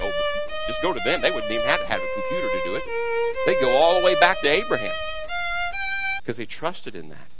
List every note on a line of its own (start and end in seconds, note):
0.00 0.47 D5
0.48 0.96 D#5
0.97 1.19 F5
1.19 1.41 D#5
1.41 1.89 D5
1.91 2.85 C5
2.85 3.33 A#4
3.34 3.81 C5
3.81 4.29 D5
4.32 5.27 D#5
5.28 5.72 F5
5.72 6.20 G5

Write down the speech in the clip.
Oh, but just go to them. They wouldn't even have to have a computer to do it. They go all the way back to Abraham because they trusted in that.